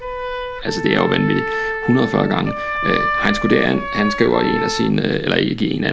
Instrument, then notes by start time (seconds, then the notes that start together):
oboe
0.00 B4
0.65 A4
2.44 D5
3.69 C#5
4.31 A4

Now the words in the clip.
Altså det er jo vanvittigt. 140 gange. Øh, Heinz Guderian, han skriver i en af sine, øh, eller ikke i en af,